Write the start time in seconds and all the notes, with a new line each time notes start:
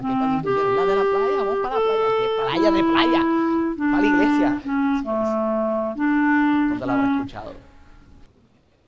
0.00 C4
0.43 G4
1.71 A4
2.52 E4
3.75 D4
4.63 C#4
5.03 A3
5.95 D4
6.83 C#4